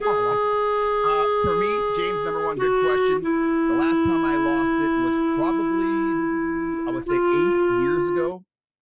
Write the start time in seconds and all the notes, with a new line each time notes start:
0.00 G#4
2.56 F#4
3.21 E4
7.06 F4